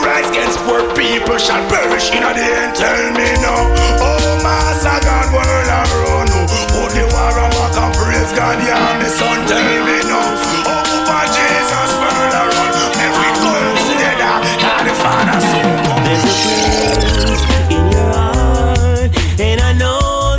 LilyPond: <<
  \new Staff \with { instrumentName = "flute" } { \time 4/4 \tempo 4 = 102 d''2 e''4 f''4~ | f''8 g''8 a''4 f''4 g''4~ | g''4 gis''4 g''4 f''4~ | f''4 g''2.~ |
g''4 gis''4 g''2 | gis''8 g''8 f''4 g''4 a''4 | ais''4 a''4 f''4 g''4~ | g''4 gis''4 g''8 f''8 dis''8 f''8 | }
  \new Staff \with { instrumentName = "clarinet" } { \time 4/4 a'4 ais'2 c''4 | ais'4 c''4 ais'2~ | ais'4 c''4 g'4 c''4 | ais'1~ |
ais'2~ ais'8 c''8 d''4 | c''4. ais'4. c''4 | d''4 c''4 ais'2~ | ais'4 c''4 g'2 | }
  \new Staff \with { instrumentName = "saxophone" } { \time 4/4 f'2 g'4 f'8 dis'8 | d'4 dis'4 f'4 dis'4~ | dis'1 | d'4 dis'2.~ |
dis'4 f'4 dis'4 d'4 | dis'4 f'4 dis'2 | f'4 dis'4 f'4 dis'4~ | dis'2 d'4 c'4 | }
  \new Staff \with { instrumentName = "cello" } { \time 4/4 d'8 c'8 ais4 a8 g8 a4 | ais4 c'4 d'4 dis'4 | d'4 c'4 ais4 gis4 | ais4 dis2. |
dis'4 d'4 dis'4 b4 | c'4 d'4 dis'4 c'4 | ais4 c'4 d'4 dis'4 | d'4 c'4 b4 c'4 | }
>>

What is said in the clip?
rise against poor people shall perish in the end. Tell me no. Oh, Master God, world around. Put the war on back and praise God, yeah, me son, tell me no. Oh, Papa Jesus, world around. Make we come together, God the Father, so come. There's a place in your heart, and I know